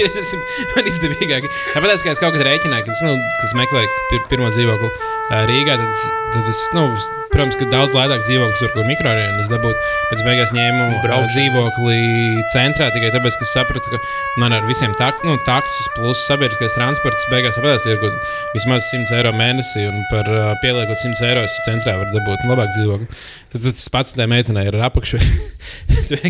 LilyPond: \new Staff \with { instrumentName = "trumpet" } { \time 4/4 \tempo 4 = 84 b'2 cis''4 d''4 | e''4 c''4 b'4 a'4~ | a'2~ a'16 g'4 d''8.~ | d''16 e''4 d''4 e''8 f''8 g''8.~ |
g''16 fis''4 e''4. d''8 cis''8.~ | cis''16 a'4 cis''4 d''4.~ d''16~ | d''2 e''4 fis''4~ | fis''4 e''2 fis''4 | }